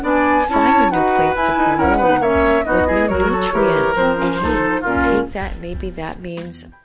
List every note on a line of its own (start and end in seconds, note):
0.00 0.46 B3
0.00 0.43 D4
0.00 0.46 D5
0.06 0.47 G#5
0.47 0.91 C#4
0.47 0.92 E4
0.47 0.91 C#5
0.47 0.90 A5
0.90 1.34 D#4
0.90 1.35 F#4
0.90 1.77 B4
0.90 1.33 F#5
1.35 1.57 E4
1.35 1.99 E4
1.35 1.79 G#5
1.57 1.77 D#4
1.77 1.99 C#4
1.77 1.96 A#4
1.77 2.22 F#5
1.96 2.19 B3
1.96 2.21 D#4
1.96 2.18 B4
2.19 2.63 A#3
2.19 2.64 C#4
2.19 2.64 C#5
2.19 2.64 E5
2.64 3.09 B3
2.64 2.86 D#4
2.64 2.87 F#4
2.64 3.08 D#5
2.86 3.08 E4
2.86 3.09 G#4
3.08 3.52 F#3
3.08 3.51 F#4
3.08 3.31 A#4
3.08 3.94 C#5
3.32 3.53 A4
3.51 3.95 E3
3.51 3.95 G4
3.51 4.40 A#4
3.95 4.82 F3
3.95 4.15 C4
3.95 4.83 C5
4.15 4.36 C#4
4.40 4.84 D#4
4.40 4.81 A4
4.81 5.28 A#2
4.81 5.27 C#4
4.81 5.24 F4
4.81 5.26 A#4